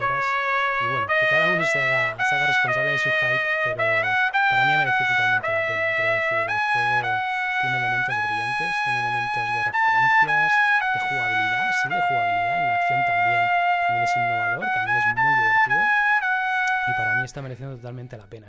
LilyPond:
\new Staff \with { instrumentName = "trumpet" } { \time 4/4 \tempo 4 = 111 cis''2 dis''4 e''4 | fis''4 dis''2 e''8 fis''8 | g''4 fis''4 e''2 | gis''4 fis''2 gis''4~ |
gis''2 a''4 gis''4 | fis''2 f''2~ | f''2. fis''8 gis''8 | a''4 gis''4 fis''2 | }